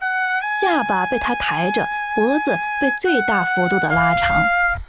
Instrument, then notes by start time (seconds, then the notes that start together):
trumpet
0.00 F#5
0.41 G#5
3.03 F#5
3.89 F5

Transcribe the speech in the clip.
下巴被他抬着，脖子被最大幅度的拉长，